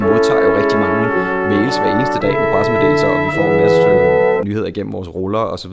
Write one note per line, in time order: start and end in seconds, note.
0.00 0.56 A3
0.00 1.66 C#4
0.00 1.08 E4
0.00 2.20 A4
0.56 1.12 G#3
1.08 2.22 F#3
1.08 2.19 F#4
1.67 2.23 D4
2.20 2.77 C#3
2.20 3.33 E4
2.20 3.33 A4
2.20 4.42 E5
2.78 3.32 D3
3.32 3.87 E3
3.32 4.43 B3
3.32 3.89 G#4
3.89 4.43 F#3
3.89 4.43 A4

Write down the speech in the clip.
modtager jo rigtig mange mails hver eneste dag med pressemeddelelser, og vi får en masse øh, nyheder igennem vores ruller osv.